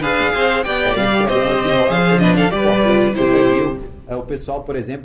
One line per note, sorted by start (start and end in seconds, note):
0.00 0.33 D4
0.00 0.64 G#4
0.00 0.31 B4
0.00 0.63 F5
0.33 0.65 C4
0.33 0.65 C5
0.63 0.95 B3
0.63 1.89 G4
0.63 1.27 D5
0.63 0.94 G5
0.95 1.26 G3
0.95 1.27 F5
1.27 1.89 C4
1.27 2.20 C5
1.27 1.90 D#5
1.89 2.51 F3
1.89 2.19 G#4
1.89 2.18 F5
2.18 2.49 D4
2.18 2.36 B4
2.18 2.34 D#5
2.36 2.52 A4
2.36 2.50 F5
2.49 3.15 G3
2.49 2.80 G4
2.49 3.16 B4
2.49 3.13 D5
2.84 3.13 F4
3.13 3.79 C3
3.13 3.76 E4
3.13 3.78 G4
3.13 3.77 C5